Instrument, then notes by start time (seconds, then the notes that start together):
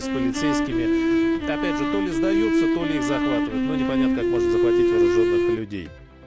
viola
0.00 C4
0.33 D4
0.70 E4
1.40 D4
2.11 E4
2.79 D4
3.50 C4
4.18 F4